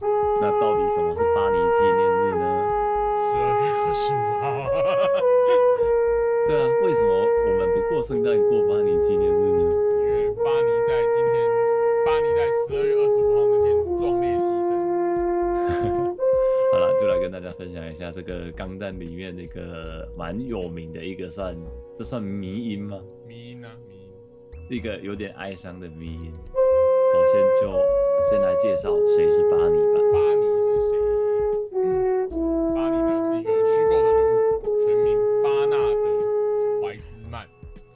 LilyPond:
\new Staff \with { instrumentName = "horn" } { \time 4/4 \tempo 4 = 52 gis'4 ais'4 gis'2 | cis''8 b'8 ais'2 gis'4~ | gis'4 ais'2 gis'4 | f'2 c''4 ais'4~ |
ais'1~ | ais'2. c''4 | cis''4 gis'2~ gis'8 fis'8 | e'4 a'4 gis'2 | }